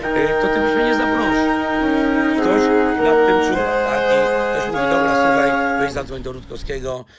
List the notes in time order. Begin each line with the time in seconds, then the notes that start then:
0.00 D#3 D#4 A#4 G5
1.19 D#4
1.80 C#4
2.35 C4 G#4 F#5
2.96 A#3 A#4
3.53 G#3 G#4 C5
4.72 C#4 C#5 F5